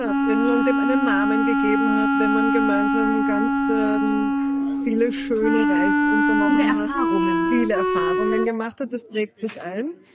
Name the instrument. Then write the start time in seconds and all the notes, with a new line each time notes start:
clarinet
0.00 C#4
5.39 D4
6.93 E4
7.70 F#4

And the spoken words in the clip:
wenn man dem einen Namen gegeben hat, wenn man gemeinsam ganz ähm, viele schöne Reisen unternommen viele hat. Viele Erfahrungen. Viele Erfahrungen gemacht hat, das prägt sich ein.